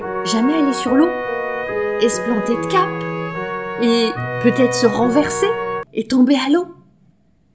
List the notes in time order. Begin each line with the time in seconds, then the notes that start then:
0.00 F#3 F#4 A#4 C#5
0.85 B3 B4 D#5
1.25 A#3
1.67 G#3 G#4
2.12 F#3
2.51 E3 C#5
3.33 F#3 F#4 A#4
4.15 B2 B4 D#5
5.01 F#3 A#4 C#5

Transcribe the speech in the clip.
jamais aller sur l'eau et se planter de cap et peut-être se renverser et tomber à l'eau.